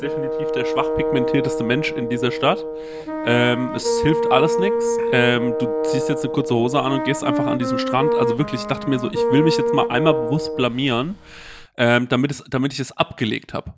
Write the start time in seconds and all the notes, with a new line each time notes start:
0.00 D#3
3.05 D#4
3.82 A#3
5.33 D#3
6.84 D#4
7.22 D4
7.59 C4
7.97 A#3
8.36 G#3
9.13 A#3
9.89 D#3